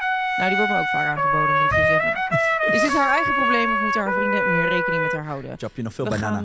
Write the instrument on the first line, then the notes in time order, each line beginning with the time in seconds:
trumpet
0.00 F#5
1.16 C#5
1.71 D#5
2.00 E5
2.15 F#5
2.30 E5
2.59 D#5
2.88 C#5
4.06 B4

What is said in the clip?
Nou, die wordt me ook vaak aangeboden, moet ik je zeggen. Is dit haar eigen probleem of moeten haar vrienden meer rekening met haar houden? Chap je nog veel We bananen?